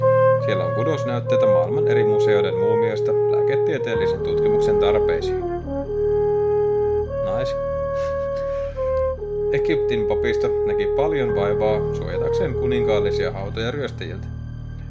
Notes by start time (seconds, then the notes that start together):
0.00 C5
0.39 C#5
1.25 C5
1.66 G#4
2.49 A#4
2.90 G#4
3.77 A#4
4.16 G#4
5.20 F#4
5.39 F4
5.64 C#4
5.84 G#4
7.07 C#5
8.75 C5
9.17 G#4
12.12 A#4
12.50 G#4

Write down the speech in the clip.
Siellä on kudosnäytteitä maailman eri museoiden muumioista lääketieteellisen tutkimuksen tarpeisiin. Nice. Egyptin papisto näki paljon vaivaa suojatakseen kuninkaallisia hautoja ryöstäjiltä.